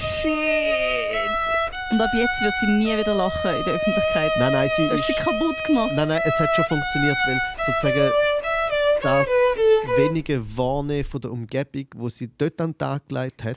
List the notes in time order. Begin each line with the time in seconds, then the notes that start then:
0.00 D#5
1.12 E5
1.72 F#5
2.85 D#5
6.14 E5
6.69 F#5
7.57 E5
7.83 D5
8.43 E5
8.69 D5
9.01 C#5
9.27 B4
9.56 A4
9.87 B4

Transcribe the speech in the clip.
shit! Und ab jetzt wird sie nie wieder lachen in der Öffentlichkeit. Nein, nein, sie du hast sie ist, kaputt gemacht. nein, nein, es hat schon funktioniert, weil sozusagen das wenige Warnen von der Umgebung, wo sie dort an den Tag gelegt hat.